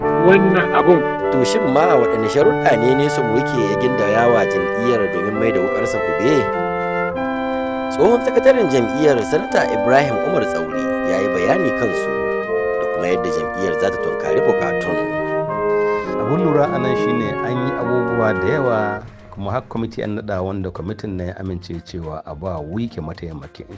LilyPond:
<<
  \new Staff \with { instrumentName = "trumpet" } { \time 4/4 \tempo 4 = 101 d''2 e''2 | fis''2 d''2~ | d''4 e''2 f''4 | g''1~ |
g''2 dis''2~ | dis''2 d''2 | dis''2 c''4 gis'4 | cis''4. b'8 ais'2 | }
  \new Staff \with { instrumentName = "horn" } { \time 4/4 fis'8 g'8 a'4 b'4 a'4~ | a'2 b'2~ | b'4 c''2.~ | c''1 |
d''2 c''2 | ais'4 c''4 ais'2~ | ais'4 gis'8 g'8 gis'4 dis'4 | gis'4 fis'8 f'8 fis'2 | }
  \new Staff \with { instrumentName = "trombone" } { \time 4/4 a4 d'2 cis'4 | d'2. g'4~ | g'2 a'2 | e'1 |
d'4 g'2.~ | g'4 f'2. | ais4 dis'2 c'8 ais8 | gis4 cis'2. | }
  \new Staff \with { instrumentName = "tuba" } { \time 4/4 d8 e8 fis4 g4 a4 | d2 g2~ | g4 c'8 b8 a8 g8 f4 | c'1 |
b2 c'2 | g4 a4 ais4. gis8 | g8 f8 dis4 gis4 fis4 | f8 dis8 cis4 fis2 | }
>>